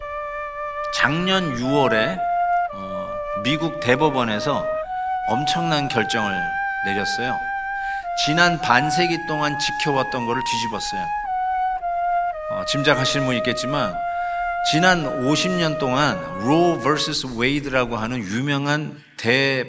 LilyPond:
\new Staff \with { instrumentName = "flute" } { \time 4/4 \tempo 4 = 112 d''2. e''4 | f''4 d''2. | dis''4 fis''2 g''4~ | g''2. f''4 |
fis''4 gis''2 ais''4 | gis''4 fis''4 f''4 dis''4~ | dis''2 f''2 | dis''2 cis''2 | }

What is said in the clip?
작년 6월에 어, 미국 대법원에서 엄청난 결정을 내렸어요. 지난 반세기 동안 지켜왔던 것을 뒤집었어요. 어, 짐작하시는 분 있겠지만 지난 50년 동안 로 vs 웨이드라고 하는 유명한